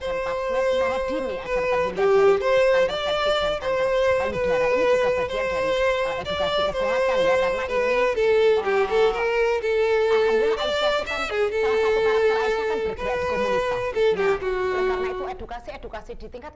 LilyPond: \new Staff \with { instrumentName = "violin" } { \time 4/4 \tempo 4 = 125 c''2. b'4 | g'4 c''4 d''4. c''8~ | c''4 b'2 c''4~ | c''4 d''4 c''2 |
b'4 a'4 g'8 a'8 ais'4 | a'2 d''4 e''8 gis'8 | a'2. b'4~ | b'4 a'8 g'8 fis'2 | }